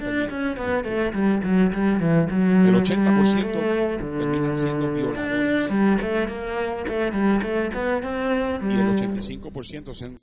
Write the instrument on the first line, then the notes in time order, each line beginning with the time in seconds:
cello
0.00 D4
0.29 C#4
0.57 B3
0.84 A3
1.13 G3
1.43 F#3
1.72 G3
1.99 E3
2.30 F#3
2.85 G3
3.42 A3
4.01 D3
5.15 D4
5.69 G3
6.02 A3
6.28 A#3
6.88 A3
7.12 G3
7.42 A3
7.74 B3
8.02 C4
8.60 G3